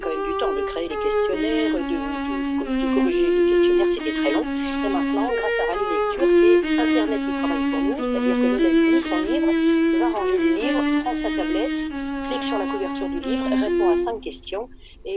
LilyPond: \new Staff \with { instrumentName = "viola" } { \time 4/4 \tempo 4 = 136 g'2 gis'4 dis'4 | cis'2 c'4 f'4~ | f'4 dis'4 cis'2 | ais'4 gis'4 f'4 dis'4 |
cis'2 b4. e'8~ | e'8 dis'8 e'2 fis'8 e'8 | d'4 dis'2 cis'4~ | cis'2 c'4 f'4 | }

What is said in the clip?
quand même du temps de créer les questionnaires, de, de, corriger les questionnaires, c'était très long. Et maintenant, grâce à Rallye Lecture, c'est Internet qui travaille pour nous, c'est-à-dire que l'élève lit son livre, va ranger le livre, prend sa tablette, clique sur la couverture du livre, répond à cinq questions, et